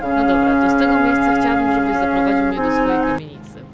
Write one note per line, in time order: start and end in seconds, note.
0.00 1.90 C#3
0.00 2.56 C#4
0.00 3.18 G#4
0.00 2.53 F5
1.90 2.54 C#4
2.54 3.18 C4
2.54 3.18 D#4
2.54 2.86 G#5
2.86 3.02 F#5
3.02 3.17 G#5